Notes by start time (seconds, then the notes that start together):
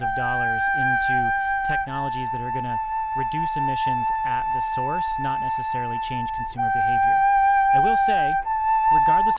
0.00 G5
1.85 A5
6.55 G5
8.44 A5